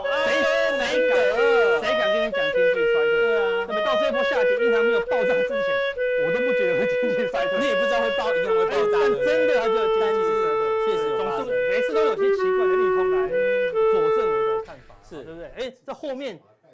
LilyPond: \new Staff \with { instrumentName = "clarinet" } { \time 4/4 \tempo 4 = 131 cis''2 b'4 ais'4 | dis''4 cis''8 b'8 ais'2 | dis''4 cis''8 b'8 ais'4 b'4 | cis''4 b'2. |
cis''2 b'8 a'8 gis'4 | b'4 a'2.~ | a'4 b'4 a'8 g'8 fis'4~ | fis'4 b'4 a'2 | }